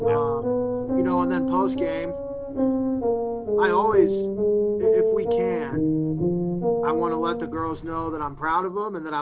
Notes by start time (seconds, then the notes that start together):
0.00 A#3
0.42 B3
0.88 C4
1.75 C#4
2.56 C4
3.01 A#3
3.45 G#3
3.92 G3
4.36 G#3
4.81 A3
5.25 A#3
5.72 D#3
6.19 F3
6.61 A#3